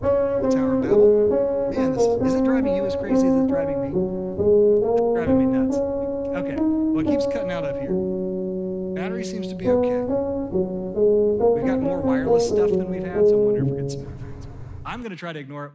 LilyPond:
\new Staff \with { instrumentName = "tuba" } { \time 4/4 \tempo 4 = 137 cis'4 c'4 gis4 cis'4 | c'8 ais8 c'4 cis'4 c'4 | cis'4 fis4 gis4 ais4 | c'4 cis'2 dis'4 |
cis'2 fis2~ | fis2 b4 cis'4 | fis4 gis4 ais8 c'8 cis'8 c'8 | ais8 gis8 fis4 gis4 cis4 | }